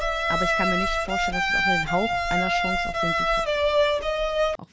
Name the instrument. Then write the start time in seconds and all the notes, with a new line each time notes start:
violin
0.00 E5
1.09 F5
1.32 G5
1.86 F5
2.93 E5
3.45 D5
4.02 D#5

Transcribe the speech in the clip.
aber ich kann mir nicht vorstellen, dass es auch nur den Hauch einer Chance auf den Sieg hat. Auch